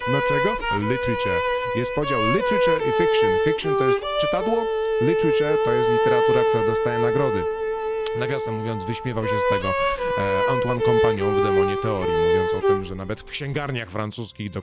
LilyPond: \new Staff \with { instrumentName = "violin" } { \time 4/4 \tempo 4 = 150 b'4. ais'8 b'2~ | b'4 cis''4 b'4 a'4~ | a'4 g'4 d''4 a'4~ | a'1~ |
a'1~ | a'2. b'4 | cis''4 b'2 a'4 | g'2 a'4. g'8 | }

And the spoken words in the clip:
No czego? Literature. Jest podział literature i fiction. Fiction to jest czytadło, literature to jest literatura, która dostaje nagrody. Nawiasem mówiąc, wyśmiewał się z tego e, Antoine Compagnon w Demonie Teorii, mówiąc o tym, że nawet w księgarniach francuskich, do